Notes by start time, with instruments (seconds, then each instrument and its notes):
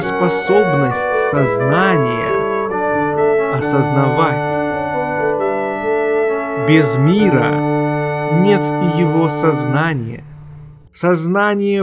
0.00 tuba F#3, trombone C#4, horn A#4, trumpet F#5
0.44 tuba A#3, trombone F#4, horn C#5
0.90 tuba B3, horn B4, trumpet D5
1.10 tuba A3
1.34 tuba G#3, trombone E4, trumpet E5
1.59 trumpet D5
1.78 tuba A3, horn A4, trumpet C#5
2.27 tuba G3
2.67 tuba F#3, trombone D4, trumpet D5
2.92 tuba D3
3.15 tuba A3, trumpet E5
3.37 trombone C#4
3.58 tuba D3, trombone D4, trumpet F#5
4.48 tuba D4
4.71 tuba C#4
4.91 tuba B3, horn B4
5.18 tuba A3
5.37 tuba G3, trumpet E5
5.80 tuba A3, horn A4
6.27 trombone C#4
7.17 tuba D3, trombone D4, trumpet F#5